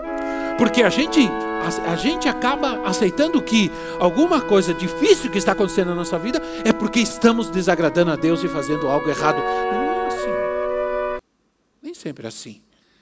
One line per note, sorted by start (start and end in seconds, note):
0.00 0.55 C#4
0.00 2.04 E4
0.00 1.00 G#4
0.00 1.02 E5
0.55 1.03 B3
1.00 2.02 A3
1.00 2.02 C#5
1.00 3.05 F#5
2.02 3.04 B3
2.02 3.06 D#4
2.02 8.15 B4
3.05 6.11 E3
3.05 9.16 E4
3.05 9.15 G#5
6.11 7.64 E4
7.65 8.15 D#4
8.15 8.67 C#4
8.15 10.68 C#5
8.67 9.16 B3
9.16 10.18 A#3
9.16 11.19 F#4
9.16 10.16 F#5
10.16 11.19 B3
10.16 11.18 D5
10.68 11.19 B4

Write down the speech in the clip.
Porque a gente, a, a, gente acaba aceitando que alguma coisa difícil que está acontecendo na nossa vida é porque estamos desagradando a Deus e fazendo algo errado. E não é assim. Nem sempre é assim.